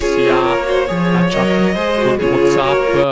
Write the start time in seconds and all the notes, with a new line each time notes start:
0.00 C#4 F4 G#4 C#5
0.24 C4
0.43 A#3 A#4
0.64 F#4 C5
0.87 F3 G#4 C#5
1.30 F#3 A#4 D#5
1.74 G#3 G#4 C5
1.97 F#4
2.17 C#3 F4 G#4 C#5
2.62 A#3 F#4 A#4
2.87 F4